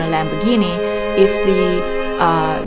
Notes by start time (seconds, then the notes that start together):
0.00 G#3 G#4 C5 D#5
1.78 C4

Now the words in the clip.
a Lamborghini, if the uh,